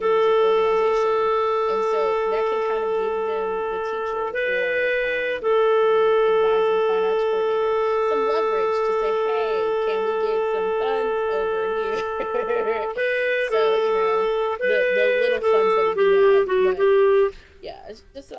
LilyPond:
\new Staff \with { instrumentName = "clarinet" } { \time 4/4 \tempo 4 = 111 a'1~ | a'1 | b'2 a'2~ | a'1~ |
a'1~ | a'1 | b'4 a'2 b'4~ | b'8 a'4 g'4 fis'8 g'4 | }